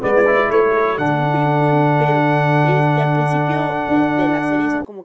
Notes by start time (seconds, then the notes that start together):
0.00 G#3 B3 B4 D5
0.26 E4
0.49 A3 A4 C#5
0.97 D3 D4 F#5
3.87 D4